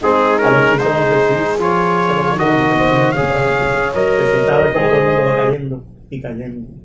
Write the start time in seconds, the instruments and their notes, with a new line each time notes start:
0.01 tuba G#3, trombone C4, horn D#4, trumpet G#4
0.38 trombone C#4, trumpet A#4
0.78 trombone D#4, horn G#4, trumpet C5
1.58 tuba F3, trombone F4, trumpet C#5
2.36 tuba D#3, trombone F#4, horn A#4, trumpet D#5
2.77 horn C5
3.12 trombone G#4, horn C#5, trumpet F5
3.18 tuba C#3
3.94 tuba F#3, trombone A#4, trumpet D#5
4.74 tuba G#3, trombone G#4, horn C5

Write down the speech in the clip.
a los Seasons of the Seas. Eso es lo bueno cuando terminan temprano. Así que te sientas a ver cómo todo el mundo va cayendo y cayendo